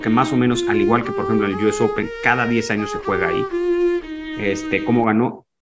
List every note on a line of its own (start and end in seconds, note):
0.00 0.49 D#4
0.52 1.03 F4
1.03 1.51 G4
1.51 2.01 G#4
2.01 2.76 A#4
2.77 3.02 G#4
3.04 3.50 G4
3.50 4.01 F4
4.02 5.03 D#4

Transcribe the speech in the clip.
que más o menos, al igual que por ejemplo en el US Open, cada 10 años se juega ahí. Este, ¿Cómo ganó?